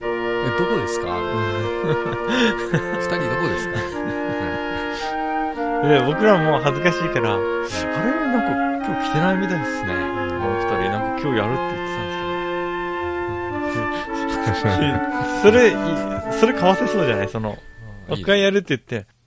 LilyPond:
<<
  \new Staff \with { instrumentName = "flute" } { \time 4/4 \tempo 4 = 111 d''2 c''4 d''4~ | d''4 c''2~ c''16 gis''8.~ | gis''4~ gis''16 g''4 f''4 dis''8.~ | dis''4~ dis''16 cis''4 dis''4 f''8.~ |
f''16 g''4 gis''2 g''8.~ | g''8. gis''4 a''2~ a''16~ | a''2~ a''8 g''8 fis''4~ | fis''4 e''4. d''4. | }
  \new Staff \with { instrumentName = "oboe" } { \time 4/4 ais'2 c''4. ais'16 a'16 | ais'4 a'2~ a'16 ais'8.~ | ais'2~ ais'8. gis'8 g'8.~ | g'16 c''4 ais'4 gis'4.~ gis'16~ |
gis'16 dis''4 gis'2 cis''8.~ | cis''16 c''2.~ c''8.~ | c''4 d''4 a'2 | b'2 a'2 | }
  \new Staff \with { instrumentName = "clarinet" } { \time 4/4 f'1~ | f'1~ | f'4~ f'16 dis'4 d'4 dis'8.~ | dis'16 f'2 dis'4 cis'8.~ |
cis'16 dis'2 f'4.~ f'16~ | f'16 e'4 f'2~ f'8.~ | f'2 e'4 d'4~ | d'2 cis'4 fis'4 | }
  \new Staff \with { instrumentName = "bassoon" } { \time 4/4 ais,4 ais4 a4 ais4 | ais,4 f2~ f16 d'8.~ | d'4~ d'16 dis'4 ais4 c'8 ais16~ | ais16 gis4 ais4 c'4 cis'8.~ |
cis'4.~ cis'16 c'8 cis'8 c'8 ais8.~ | ais16 c'4 f2~ f8. | f'4 d'4 cis'4 d'8 cis'8 | b8 a8 g4 a4 d4 | }
>>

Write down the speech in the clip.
え、どこですか？みたいな。二人どこですか？みたいなねで、僕らも恥ずかしいから、あれ？なんか今日来てないみたいですね。うんあの二人、なんか今日やるって言ってたんですけどね。それ、いそれ買わせそうじゃない？その、オフ会やるって言って、